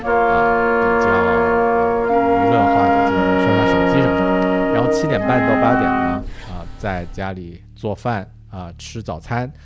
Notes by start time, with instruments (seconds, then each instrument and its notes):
0.00 clarinet A#3, bassoon A#3, oboe F4, flute C#5
2.06 clarinet C#4, oboe A#4, flute F5
2.59 bassoon G#3
3.11 bassoon F#3, flute D#5
3.62 bassoon F3
4.16 bassoon F#3
4.67 bassoon D#3
5.19 bassoon G#3, clarinet C4, oboe G#4
5.68 oboe F#4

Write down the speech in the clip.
啊，比较啊娱乐化的这个刷刷手机什么的，然后七点半到八点呢，啊在家里做饭啊吃早餐，